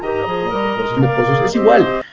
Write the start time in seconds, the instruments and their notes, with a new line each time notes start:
0.00 bassoon D#3, clarinet G4, oboe D#5, flute A#5
0.26 bassoon F3, clarinet G#4
0.48 bassoon G3, clarinet A#4
0.78 bassoon G#3
1.01 bassoon A#3, oboe D5, flute F5
1.25 clarinet G#4
1.52 bassoon C4, clarinet G4, oboe C5, flute D#5